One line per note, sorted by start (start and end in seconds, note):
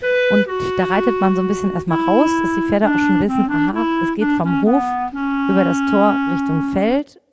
0.02 0.46 B4
0.46 1.85 F#4
1.87 2.80 E4
2.81 3.26 D4
3.26 3.48 C4
3.48 3.71 D4
3.72 4.17 E4
4.17 4.41 D4
4.41 4.64 C#4
4.64 5.10 B3
5.12 6.98 C#4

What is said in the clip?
Und da reitet man so ein bisschen erstmal raus, dass die Pferde auch schon wissen, aha, es geht vom Hof über das Tor Richtung Feld.